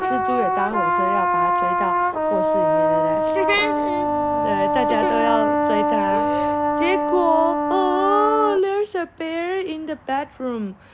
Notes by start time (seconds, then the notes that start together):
0.00 F#4
0.73 F4
2.14 D#4
3.59 D4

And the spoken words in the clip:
蜘蛛也搭火车要把它追到卧室里面，对不对？对，大家都要追它。结果哦，There's a bear in the bedroom